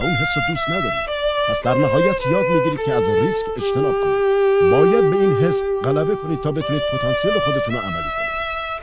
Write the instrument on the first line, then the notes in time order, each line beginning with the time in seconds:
violin
0.00 F5
0.54 E5
1.07 D5
1.64 C5
2.19 B4
2.76 A4
3.58 G4
6.60 D5
7.69 E5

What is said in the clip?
اون حس رو دوست ندارید. پس در نهایت یاد می‌گیرید که از ریسک اجتناب کنید. باید به این حس غلبه کنید تا بتونید پتانسیل خودتون رو عملی کنید.